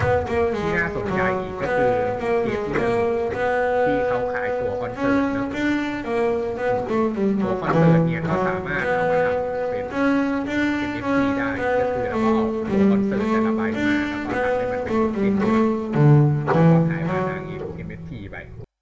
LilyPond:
\new Staff \with { instrumentName = "double bass" } { \time 4/4 \tempo 4 = 109 b8 ais8 gis4 fis4 b4 | ais8 gis8 ais4 b2~ | b4 cis'4 d'4 ais4 | b8 a8 g8 fis8 e4 fis4 |
b2 cis'4 d'4 | cis'4 b4 a4 g4 | a4 d'4 b4 a8 g8 | a4 d4 e4 fis4 | }